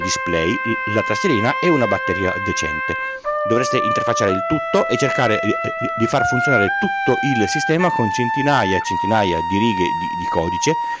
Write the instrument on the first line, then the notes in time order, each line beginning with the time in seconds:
trumpet
0.00 C5
3.24 D5
4.28 E5
6.17 F5
6.67 G5
7.78 A5
8.84 A#5